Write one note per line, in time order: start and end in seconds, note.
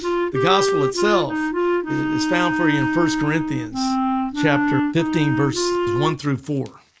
0.00 0.31 F4
0.31 0.93 G4
0.93 1.24 F4
1.25 1.52 D#4
1.52 1.82 F4
1.82 3.68 D#4
3.70 4.32 C4
4.32 4.93 D4
4.93 5.52 D#4
5.52 6.14 F4